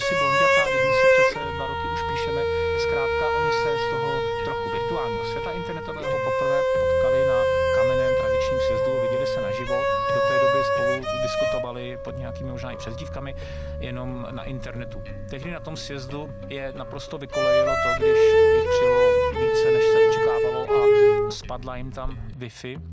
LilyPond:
\new Staff \with { instrumentName = "violin" } { \time 4/4 \tempo 4 = 90 cis''4 c''4 ais'2~ | ais'1~ | ais'4 c''2.~ | c''2~ c''8 cis''4.~ |
cis''8 dis''4 cis''2~ cis''8~ | cis''1~ | cis''2 d''8 e''8 a'4 | b'4 a'2 gis'4 | }